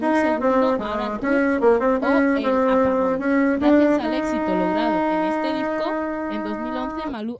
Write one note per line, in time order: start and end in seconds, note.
0.01 0.40 D#4
0.40 0.78 C4
0.78 1.18 G#3
1.21 1.61 C#4
1.61 1.79 A#3
1.79 1.99 C4
2.00 2.40 C#4
2.42 3.19 C4
3.19 3.59 C#4
3.60 4.00 D4
4.01 7.11 D#4